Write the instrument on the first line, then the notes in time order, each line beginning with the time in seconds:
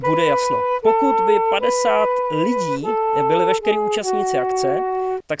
saxophone
0.02 B4
0.82 A4
1.59 B4
2.82 A4
3.60 G#4
4.00 F#4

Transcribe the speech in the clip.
bude jasno. Pokud by 50 lidí byli veškerý účastníci akce, tak